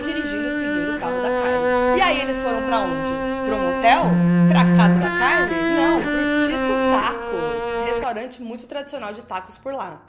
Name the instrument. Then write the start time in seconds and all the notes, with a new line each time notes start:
cello
0.00 D4
1.01 B3
2.01 C4
4.01 F3
5.02 F4
5.48 E4
6.04 D4
6.50 C4
7.02 A#3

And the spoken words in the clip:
dirigindo seguindo o carro da Kylie. E aí, eles foram para onde? Pro motel? Pra casa da Kylie? Não, pro Titos Tacos, restaurante muito tradicional de tacos por lá.